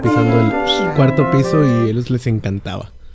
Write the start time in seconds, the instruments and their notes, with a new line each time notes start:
0.00 tuba D4, trombone F4, horn A4, trumpet F5
0.24 tuba C4, trombone E4
0.49 tuba B3, trombone D4, horn G4
0.94 tuba C4, trombone E4, horn C5, trumpet E5
1.19 trombone F4
1.42 tuba G3, trombone G4, trumpet D5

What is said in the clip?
pisando Sí, el claro. cuarto piso y a ellos les encantaba.